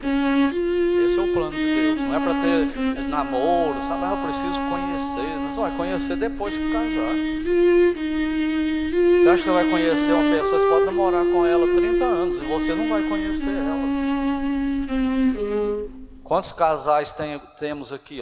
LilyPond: \new Staff \with { instrumentName = "viola" } { \time 4/4 \tempo 4 = 121 cis'4 f'2 dis'4 | cis'4. c'8 cis'2~ | cis'1~ | cis'4 dis'2 f'4 |
dis'2 f'4 dis'4 | d'4 g'4 f'2~ | f'4 dis'2 cis'4~ | cis'2 c'4 gis4 | }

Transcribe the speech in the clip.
Esse é o plano de Deus. Não é para ter namoro, sabe? Ah, eu preciso conhecer. Não, você vai conhecer depois que casar. Você acha que vai conhecer uma pessoa, você pode namorar com ela 30 anos e você não vai conhecer ela. Quantos casais tem, temos aqui?